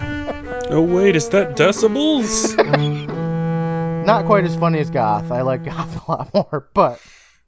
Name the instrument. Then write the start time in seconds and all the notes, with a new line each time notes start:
double bass
0.00 D4
0.45 B3
0.88 A#3
1.34 B3
1.54 A3
1.79 G#3
2.19 A3
2.65 D3
3.12 E3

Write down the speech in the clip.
oh wait, is that decibels? Not quite as funny as Goth. I like Goth a lot more, but